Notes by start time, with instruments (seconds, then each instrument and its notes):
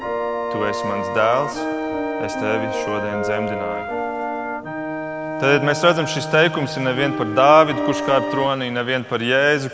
0.00 tuba A#3, trombone F4, horn D5, trumpet A#5
1.51 tuba D#4, trombone D#4, horn A#4, trumpet G5
1.92 tuba D4
2.33 tuba C4, horn C5
2.70 tuba A#3
3.10 tuba G#3, trumpet F5
3.87 tuba A#3, trombone D4, horn A#4
4.63 tuba D#3, trombone D#4, trumpet G5
6.93 tuba D#4, trombone G4
7.70 tuba D4, horn D5, trumpet A#5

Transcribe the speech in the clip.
Tu esi mans dēls, es tevi šodien dzemdināju. Tad mēs redzam, šis teikums ir nevien par Dāvidu, kurš kāp tronī, nevien par Jēzu,